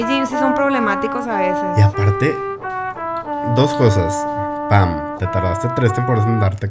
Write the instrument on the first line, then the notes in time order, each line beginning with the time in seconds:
trombone
0.00 E4
0.32 D4
0.64 C#4
1.29 D4
1.93 G4
2.63 F#4
2.96 E4
3.25 D4
5.21 E4
5.85 F#4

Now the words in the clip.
y Jim sí son problemáticos a veces. Y aparte, dos cosas. Pam, te tardaste tres temporadas en darte